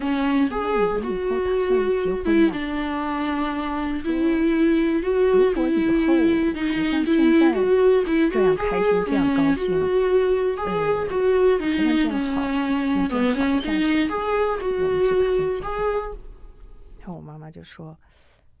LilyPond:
\new Staff \with { instrumentName = "viola" } { \time 4/4 \tempo 4 = 119 cis'4 gis'4 fis'2~ | fis'8 e'8 d'2. | e'2 fis'4 e'4~ | e'4 dis'4 e'4 fis'4 |
e'8 fis'8 gis'4 cis'4 fis'4~ | fis'4 gis'4 fis'4 dis'4 | cis'2 b8 cis'8 dis'4 | gis'4 fis'2 gis'4 | }